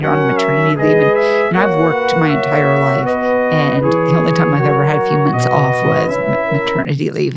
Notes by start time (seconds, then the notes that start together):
0.00 F#3 C#4 A#4 F#5
0.37 E5
0.75 G#3 G#4 B4 D#5
1.14 E5
1.53 A#3 F#4 C#5 F#5
1.88 B4
2.28 C#5 E5
3.03 B3 B4 D#5
3.82 E3 G#4 C#5
4.57 F#3 F#4 A#4
5.32 B2 B4 D#5
6.07 C#4 E4 E5
6.47 A#4